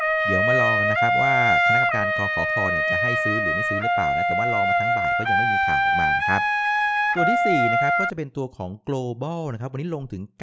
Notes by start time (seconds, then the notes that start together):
0.00 D#5
0.95 F5
1.90 D#5
3.81 F5
5.25 G5
6.19 G#5
7.16 F5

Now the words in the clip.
เดี๋ยวมารอกันนะครับว่าคณะกรรมการกขอคอเนี่ยจะให้ซื้อหรือไม่ซื้อหรือเปล่านะแต่ว่ารอมาทั้งบ่ายก็ยังไม่มีข่าวออกมานะครับ ตัวที่4นะครับก็จะเป็นตัวของ global นะครับวันนี้ลงถึง